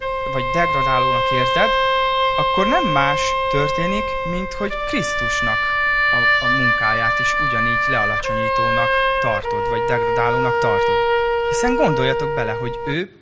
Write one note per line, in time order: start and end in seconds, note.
0.01 4.69 C5
4.69 8.22 D5
8.24 9.41 C5
9.43 12.95 A#4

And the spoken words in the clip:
vagy degradálónak érzed, akkor nem más történik, mint hogy Krisztusnak a, a munkáját is ugyanígy lealacsonyítónak tartod, vagy degradálónak tartod. Hiszen gondoljatok bele, hogy ő